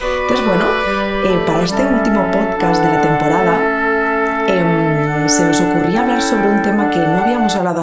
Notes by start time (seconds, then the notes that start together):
0.00 B3 F#4 B4 D5
0.43 A3
0.84 G3 G4
1.27 A3
1.66 G3 C#4 A4
1.72 E5
2.15 F#3
2.55 E3 D4 F#5
2.95 D3
3.35 A3 C#4 E5
5.06 D4 F#5
5.91 C#4 E4 G5
6.76 D4 F#5